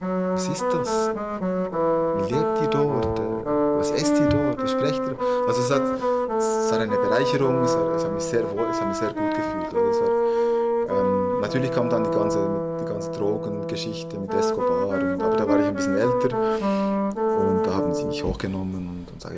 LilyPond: \new Staff \with { instrumentName = "bassoon" } { \time 4/4 \tempo 4 = 105 fis4 b8 a8 gis8 fis8 e4 | a4 a,4 d4 d'4 | c'4 b4 c'8 b8 a4 | b4 e2 e'4 |
dis'4 ais2 b4 | e1~ | e4 a8 b8 cis'8 a8 d'8 cis'8 | b8 a8 g4 a4 d4 | }